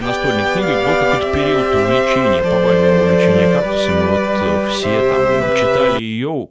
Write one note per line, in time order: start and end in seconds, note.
0.00 1.20 B3
0.00 2.42 G4
0.00 1.83 D5
0.00 0.60 G5
0.61 1.21 F5
1.21 2.41 C4
1.21 2.41 E5
1.84 3.61 C5
2.42 3.62 F3
2.42 3.63 A4
2.42 4.81 D5
3.61 4.82 G3
3.61 5.99 G4
3.61 4.81 B4
4.81 5.99 C3
4.81 5.41 C5
4.81 5.99 E5
5.41 5.99 B4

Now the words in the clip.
настольной книгой, был какой-то период увлечения, повального увлечения кактусами. Вот э, все там читали ее,